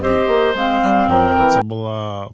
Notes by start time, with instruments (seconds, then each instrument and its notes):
0.00 bassoon C4, clarinet G4, oboe C5, flute D#5
0.27 bassoon A#3
0.54 bassoon G#3, clarinet C4, flute F5
0.82 bassoon G3
1.08 bassoon F3, oboe A#4, flute G5
1.37 bassoon E3